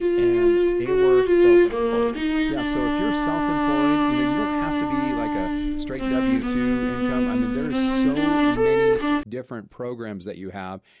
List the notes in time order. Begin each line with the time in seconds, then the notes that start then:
0.00 F4
0.85 F#4
1.26 F4
1.71 A#3
2.15 D#4
2.56 D4
5.98 C4
6.42 B3
7.70 C4
8.16 D4
8.56 A4
9.01 D4